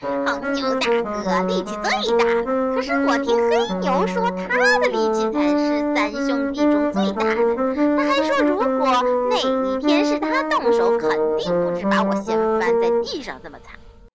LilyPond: \new Staff \with { instrumentName = "bassoon" } { \time 4/4 \tempo 4 = 147 cis4 cis'8 c'8 ais8 gis8 fis4 | gis4 ais4 c'4 cis'4 | ais4 fis2 b4 | a4 d'2 cis'4 |
d'4 g8 a8 ais8 c'8 d'4 | dis'8 d'8 c'4 b4 c'4 | d'4 dis'4 ais4 dis4 | f4 g4 a4 ais4 | }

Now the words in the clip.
：“红牛大哥力气最大了，可是我听黑牛说，他的力气才是三兄弟中最大的。他还说，如果哪一天是他动手，肯定不止把我掀翻在地上这么惨。